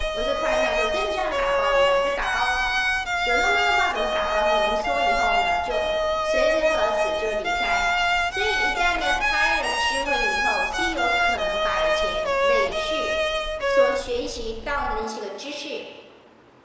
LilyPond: \new Staff \with { instrumentName = "violin" } { \time 4/4 \tempo 4 = 137 dis''2. cis''4~ | cis''4 fis''2 f''4~ | f''4 dis''2 f''4~ | f''4 dis''2.~ |
dis''4 f''2 fis''4 | f''8 fis''8 gis''4 ais''4 gis''4~ | gis''8 fis''8 f''4 dis''2 | cis''4 dis''2 cis''4 | }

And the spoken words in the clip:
我是开玩笑说，真的像打包一样，就打包，怎么弄的话，怎么打包浓缩以后呢，就随着盒子就离开。所以一旦呢开了智慧以后，是有可能把以前累去所学习到的一些个知识